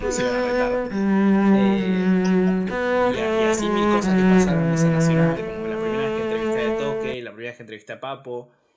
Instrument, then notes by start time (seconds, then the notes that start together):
cello
0.00 B3
0.90 G3
1.77 F#3
2.69 B3
3.15 A3
3.58 G#3
4.02 F#3
4.48 E3
5.35 A3